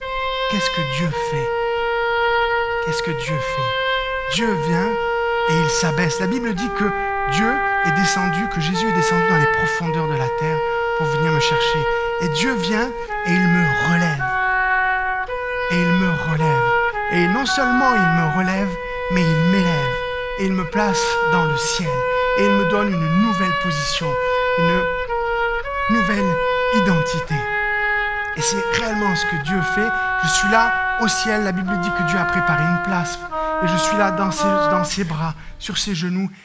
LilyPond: \new Staff \with { instrumentName = "oboe" } { \time 4/4 \tempo 4 = 55 c''4 ais'2 c''4 | ais'2 g'2 | a'4 ais'2. | gis'4 fis'4 b'4 ais'8 gis'8 |
fis'4 b'2 ais'4 | b'4 cis''4 b'4 ais'8 cis''8 | b'4 gis'4 ais'8 gis'8 fis'4~ | fis'4 f'4. dis'4 d'8 | }